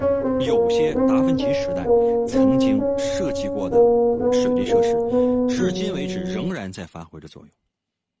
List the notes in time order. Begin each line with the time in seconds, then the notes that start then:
0.00 C#4
0.23 C4
0.47 A#3
0.95 C4
1.39 C#4
1.84 A#3
2.33 C4
2.78 C#4
3.71 A#3
4.19 B3
4.68 A#3
5.11 B3
5.58 F#3